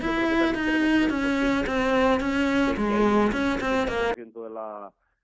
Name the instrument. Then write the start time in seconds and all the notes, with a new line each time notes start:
cello
0.00 E4
0.54 D#4
1.10 C#4
1.66 C4
2.20 C#4
2.76 G#3
3.32 C#4
3.60 C4
3.87 A#3